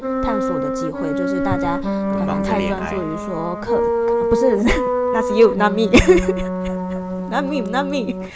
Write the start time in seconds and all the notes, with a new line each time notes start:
0.00 C4
0.92 C#4
1.82 G3
2.77 G#3
3.65 A#3
4.64 B3
5.56 F#3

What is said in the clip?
探索的机会。就是大家可能太专注于说课，不是，那是 you，not me，not me，not me。